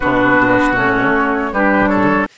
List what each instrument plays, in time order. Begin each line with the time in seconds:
0.00 bassoon B3, clarinet D4, oboe F#4, flute B4
0.75 bassoon A3, clarinet C#4, flute C#5
1.52 bassoon G3, clarinet D4, oboe G4, flute B4
1.87 oboe A4, flute C#5